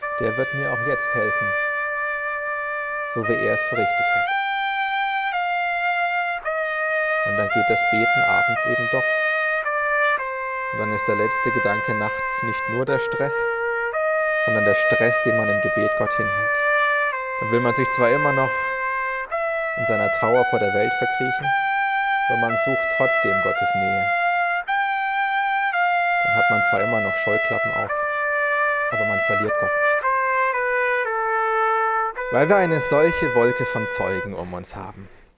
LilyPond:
\new Staff \with { instrumentName = "trumpet" } { \time 4/4 \tempo 4 = 56 d''2. dis''8 f''8 | g''4 f''4 dis''4 f''4 | dis''4 d''8 c''2~ c''8 | ais'4 dis''2 d''4 |
c''2 e''4 fis''4 | g''4 e''4 f''4 g''4 | f''4 e''4 d''4 e''8 d''8 | c''8 b'8 a'4 b'2 | }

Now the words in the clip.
der wird mir auch jetzt helfen, so wie er es für richtig hält. Und dann geht das Beten abends eben doch. Und dann ist der letzte Gedanke nachts nicht nur der Stress, sondern der Stress, den man im Gebet Gott hinhält. Dann will man sich zwar immer noch in seiner Trauer vor der Welt verkriechen, aber man sucht trotzdem Gottes Nähe dann hat man zwar immer noch Scheuklappen auf, aber man verliert Gott nicht. Weil wir eine solche Wolke von Zeugen um uns haben,